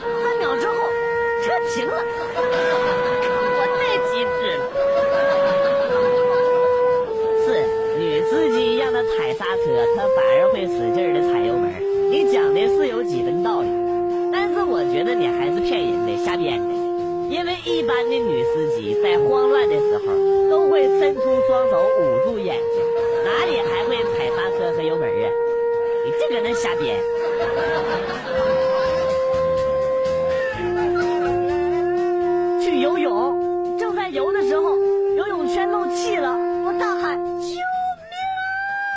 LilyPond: \new Staff \with { instrumentName = "horn" } { \time 4/4 \tempo 4 = 51 ais'2 b'2 | cis''4 b'4 a'2 | ais'8 c''8 f'4 g'4 f'4~ | f'2. ais'4 |
gis'4 g'4 c''4 ais'4~ | ais'1 | c''2 f'2~ | f'4 g'4 f'2 | }